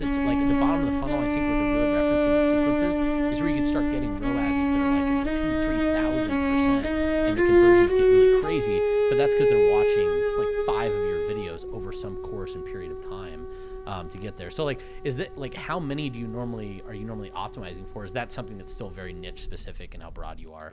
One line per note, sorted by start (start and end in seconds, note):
0.00 1.05 C#4
1.05 4.21 D4
4.21 5.25 C#4
5.25 6.28 D#4
6.28 6.81 C#4
6.83 7.35 D#4
7.36 7.88 F4
7.88 8.41 F#4
8.43 11.56 G#4
11.56 19.45 F#4